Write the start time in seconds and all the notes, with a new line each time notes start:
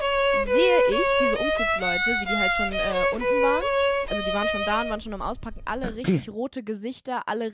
0.00 C#5
0.46 B4
0.91 C#5
1.35 D#5
1.57 E5
1.80 F#5
2.25 F5
2.71 D#5
2.91 C#5
3.20 B4
3.60 C#5
4.07 D#5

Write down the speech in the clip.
sehe ich diese Umzugsleute, wie die halt schon äh, unten waren. Also die waren schon da und waren schon am Auspacken, alle richtig rote Gesichter, alle